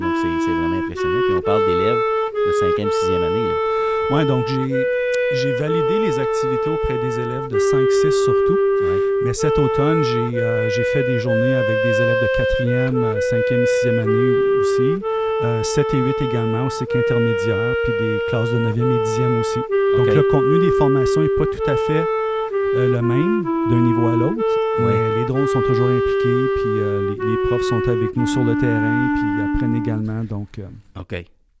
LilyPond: \new Staff \with { instrumentName = "clarinet" } { \time 4/4 \tempo 4 = 64 e'4 fis'8 a'4 gis'8 a'4~ | a'4 b'4 a'2 | g'2 a'4 b'4 | c''4. b'16 a'16 b'4 g'4 |
a'2 ais'2 | a'4 g'2 a'4 | g'8 f'8 e'4 a'4 g'4~ | g'4 fis'4 d'2 | }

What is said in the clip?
Donc, c'est vraiment impressionnant. Puis on parle d'élèves de cinquième, sixième année. Là. Ouais, donc j'ai. J'ai validé les activités auprès des élèves de 5-6 surtout, Ouais. mais cet automne, j'ai euh, j'ai fait des journées avec des élèves de 4e, euh, 5e, 6e année aussi, euh, 7 et 8 également au cycle intermédiaire, puis des classes de 9e et 10e aussi. Donc le contenu des formations n'est pas tout à fait euh, le même d'un niveau à l'autre, Ouais. mais les drones sont toujours impliqués, puis euh, les, les profs sont avec nous sur le terrain, puis ils apprennent également, donc OK.